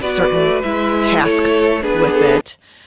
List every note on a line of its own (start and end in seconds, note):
0.00 0.32 B3
0.00 0.62 F#4
0.00 1.21 B4
0.00 0.61 D5
0.33 0.63 A3
0.62 1.23 G#3
0.62 1.81 E4
0.62 1.22 E5
1.22 1.84 A3
1.22 1.82 A4
1.22 1.82 C#5
1.81 2.41 B3
1.81 2.41 D4
1.81 2.41 G#4
1.81 2.12 B4
2.12 2.41 A4